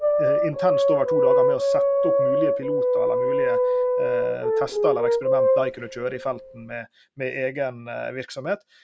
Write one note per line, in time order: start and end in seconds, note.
0.00 0.52 D5
0.53 1.05 C#5
1.05 1.56 B4
1.56 2.60 C#5
2.61 4.41 B4
4.41 4.67 A4
4.72 4.97 G#4
4.97 5.22 A#4
5.22 5.74 C5